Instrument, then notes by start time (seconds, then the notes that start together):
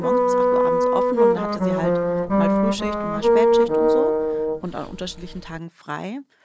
bassoon
0.00 B3
1.15 A#3
1.35 G#3
1.59 F#3
1.80 F3
2.29 G3
2.78 G#3
3.21 A#3
3.67 D#3